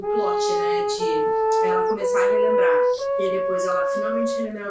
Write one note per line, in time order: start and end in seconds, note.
0.01 0.98 G#4
0.98 1.98 A4
2.00 2.97 B4
2.97 4.47 C#5